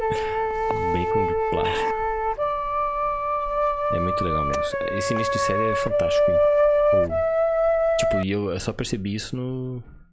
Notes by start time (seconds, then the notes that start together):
0.00 A4
2.37 D5
4.71 C#5
5.89 D5
7.08 E5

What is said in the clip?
Bacon de plástico. É muito legal mesmo. Esse início de série é fantástico, hein? O... Tipo, e eu, eu só percebi isso no.